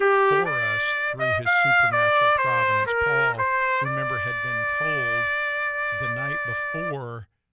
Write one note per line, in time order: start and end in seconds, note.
0.00 0.45 G4
0.45 1.17 D5
1.19 1.43 D#5
1.45 1.91 F5
1.91 2.38 D5
2.38 2.86 C5
2.86 3.34 A#4
3.37 3.84 C5
3.84 6.96 D5